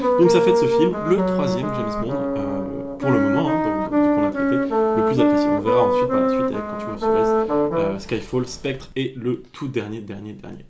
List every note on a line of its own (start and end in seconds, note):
0.00 0.22 B3
0.22 0.91 A#3
0.91 1.14 G#3
1.16 1.60 F#3
1.60 2.05 G#3
2.05 2.97 C#3
3.00 3.44 C#4
3.44 3.90 D#4
3.90 4.33 D4
4.33 4.67 C#4
4.69 5.15 A3
5.15 5.61 D4
5.64 6.07 B3
6.07 6.51 C4
6.51 6.97 G#3
7.00 7.46 A3
7.47 7.69 D3
7.69 7.92 E3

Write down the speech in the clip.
Donc ça fait de ce film le troisième James Bond, euh, pour le moment, hein, qu'on a traité, le plus apprécié. On verra ensuite par la suite avec Quantum of Solace, euh, Skyfall, Spectre et le tout dernier, dernier, dernier.